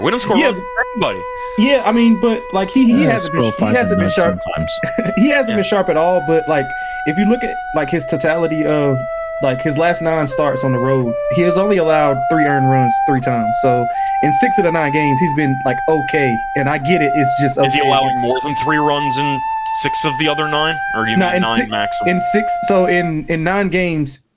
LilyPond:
\new Staff \with { instrumentName = "flute" } { \time 4/4 \tempo 4 = 83 b'1 | cis''4 dis''4 e''2 | fis''2. e''4~ | e''2~ e''16 c''4 d''8.~ |
d''16 e''8 f''8 g''4 f''4 g''8.~ | g''16 a''4 g''2 f''8.~ | f''16 g''4 a''2~ a''8. | g''2 f''2 | }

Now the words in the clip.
We don't score yeah, runs against anybody. Yeah, I mean, but like he he yeah, hasn't been he hasn't been sharp. Sometimes. he hasn't yeah. been sharp at all. But like if you look at like his totality of like his last nine starts on the road, he has only allowed three earned runs three times. So in six of the nine games, he's been like okay. And I get it. It's just okay. is he allowing more than three runs in six of the other nine, or you no, mean nine six, maximum? In six, so in in nine games,